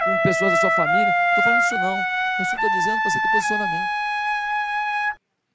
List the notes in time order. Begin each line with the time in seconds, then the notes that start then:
0.00 E5
0.85 F5
1.70 F#5
2.57 A5
3.42 G#5